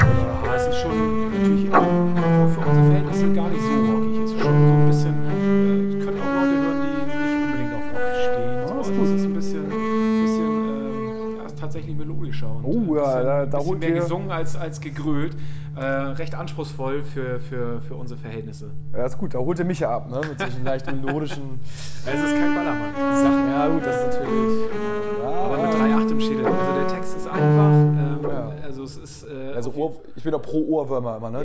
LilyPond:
\new Staff \with { instrumentName = "double bass" } { \time 4/4 \tempo 4 = 68 c'8 b8 a8 g8 f8 e8 d8 g8 | a4 d4 g4 cis'4 | d'4 b4 g4 a4~ | a4 d2.~ |
d1~ | d1~ | d4 d'4 cis'4 b8 a8 | gis4 a4 fis4 d4 | }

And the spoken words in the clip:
ja, oder? ja, es ist schon natürlich, äh, obwohl für unsere Verhältnisse gar nicht so rockig. Es ist schon so ein bisschen, äh, können auch Leute hören, die nicht unbedingt auf Rock stehen. so. Ah, ist Also gut. es ist ein bisschen, bisschen ähm, ja, ist tatsächlich melodischer und Oh, äh, ja, bisschen, da- da bisschen mehr gesungen als, als gegrölt. Äh, recht anspruchsvoll für, für, für unsere Verhältnisse. Ja, ist gut, da holt ihr mich ja ab, ne? Mit solchen leicht melodischen Es ist kein Ballermann. Sachen. Ja, gut, das ist natürlich. Ja, Aber mit ja. 3,8 im Schädel. Also der Text ist einfach. Ähm, Ja. Also es ist. Äh, Also Ohr, ich bin da pro Ohrwürmer immer, ne?